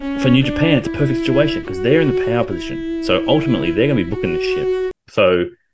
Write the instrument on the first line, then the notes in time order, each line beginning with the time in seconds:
viola
0.00 C#4
0.40 D4
0.83 E4
1.64 F#4
2.49 E4
4.11 F#4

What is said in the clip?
for New Japan, it's a perfect situation because they're in the power position. So ultimately, they're going to be booking this ship. So